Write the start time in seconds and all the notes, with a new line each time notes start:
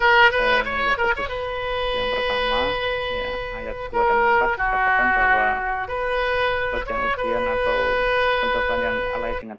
0.00 A#4
0.31 B4
0.65 C#5
0.97 A#4
1.16 C#5
1.28 B4
3.92 A#4
4.57 F#4
5.88 B4
6.86 C#5
7.17 B4